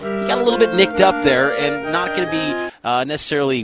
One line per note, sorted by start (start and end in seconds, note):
0.00 0.45 G3
0.00 0.46 G4
0.00 0.45 A#4
0.00 0.45 E5
0.46 0.93 A3
0.46 0.68 F4
0.46 0.91 C5
0.46 1.82 F5
0.69 0.91 D#4
0.91 1.82 A#3
0.91 1.36 D4
0.91 1.33 A#4
1.33 2.26 A#4
1.33 1.78 D5
1.82 2.04 D#4
1.82 2.69 D#5
1.82 2.25 G5
2.04 2.26 D4
2.25 2.69 C4
2.25 2.47 D#4
2.25 2.69 G#5
2.47 2.69 F4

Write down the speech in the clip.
he got a little bit nicked up there and not going to be uh, necessarily